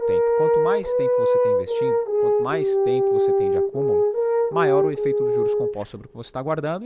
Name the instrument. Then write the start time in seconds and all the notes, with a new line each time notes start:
horn
0.00 A#4
0.83 B4
1.67 A#4
2.05 G#4
2.49 G4
3.73 G#4
4.13 A#4
4.51 G4
4.94 G#4